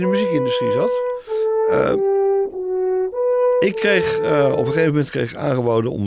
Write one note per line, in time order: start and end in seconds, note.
0.00 1.24 B4
1.27 1.88 A4
1.88 2.50 G4
2.52 3.12 F#4
3.12 3.71 B4
3.71 4.95 A4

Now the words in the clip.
de muziekindustrie zat. Ik kreeg op een gegeven moment kreeg ik aangeboden om